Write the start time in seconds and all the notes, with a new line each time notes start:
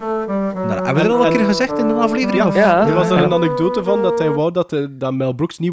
0.00 A3
0.27 G3
0.54 F#3
1.10 E3
1.66 D3
2.20 G3
2.78 A3
3.28 B3
3.84 A#3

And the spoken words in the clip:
Daar hebben we En- er al een en- keer gezegd in een aflevering? Ja, of? er was er een anekdote van dat, hij wou dat, de- dat Mel Brooks niet